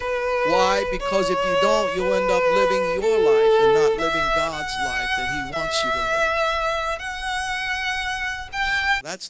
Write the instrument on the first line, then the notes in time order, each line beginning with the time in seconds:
violin
0.00 B4
0.99 C#5
1.98 B4
3.01 A4
3.98 E5
4.52 F#5
5.52 E5
6.98 F#5
8.52 G5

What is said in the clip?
Why? Because if you don't, you'll end up living your life and not living God's life that He wants you to live. That's